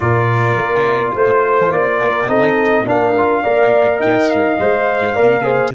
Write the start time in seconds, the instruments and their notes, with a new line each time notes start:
0.00 tuba A#2, trombone F4, horn A#4, trumpet D5
0.57 tuba A#3
1.14 tuba A3, horn C5, trumpet C5
1.70 tuba A#3, trumpet D5
2.02 horn A#4
2.27 tuba C4, trombone D#4, horn A4, trumpet D#5
2.85 trombone D4, tuba D4, horn A#4, trumpet F5
3.17 trombone F4
3.42 tuba A#3, trombone A#4, horn D5
3.97 tuba D#4, horn D#5, trumpet G5
4.29 trumpet F5
4.59 tuba G#3, trombone C5
5.13 tuba A#3, trombone A#4, horn D5
5.42 trombone G#4, horn C5